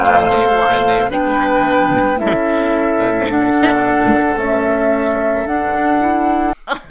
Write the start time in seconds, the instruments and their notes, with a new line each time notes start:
0.00 bassoon A3, clarinet A4, oboe C5, flute F5
1.10 bassoon B3, clarinet D4, oboe B4, flute G5
2.16 bassoon C#4, clarinet E4, oboe A4, flute E5
3.27 clarinet D4, bassoon D4, flute F#5
4.36 clarinet A3, bassoon C#4, flute E5
5.45 clarinet D4, bassoon D4, flute F#5
5.99 clarinet E4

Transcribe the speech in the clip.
Uh, some Name- Hawaiian name- music behind that. that name makes me want to do like a little shuffle, a little jig. a